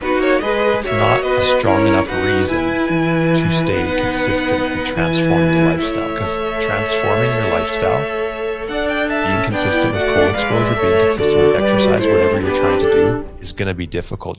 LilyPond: <<
  \new Staff \with { instrumentName = "violin" } { \time 4/4 \tempo 4 = 145 b'8 cis''8 dis''4 e''4 dis''4 | cis''4 fis''4 gis''2~ | gis''4 fis''2. | gis''2 e''2~ |
e''1~ | e''4 fis''8 g''8 a''4 g''4 | fis''4 f''8 e''4. d''4~ | d''4 c''4 b'4 a'4 | }
  \new Staff \with { instrumentName = "violin" } { \time 4/4 fis'4 b'4 cis''4 b'4 | ais'4 b'2.~ | b'1~ | b'2 cis''2~ |
cis''1~ | cis''4 d''4 e''4 d''4~ | d''2 cis''4 a'4 | b'4 a'4 g'2 | }
  \new Staff \with { instrumentName = "viola" } { \time 4/4 dis'4 gis'4 fis'2 | e'4 fis'4 e'2~ | e'4 dis'2. | e'2. a'4~ |
a'1~ | a'2. d'8 e'8 | fis'8 d'8 b'4 a'4 fis'4 | g'8 fis'8 e'8 d'16 c'16 d'2 | }
  \new Staff \with { instrumentName = "cello" } { \time 4/4 b8 ais8 gis4 ais4 b4 | cis'4 dis'4 e'4 e4~ | e4 b2. | e2 a2~ |
a1~ | a4 d'4. cis'8 b4 | a4 gis4 a4 d4 | g4 a4 b8 c'8 d'4 | }
>>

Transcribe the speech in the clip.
it's not a strong enough reason to stay consistent and transform your lifestyle because transforming your lifestyle being consistent with cold exposure being consistent with exercise whatever you're trying to do is going to be difficult.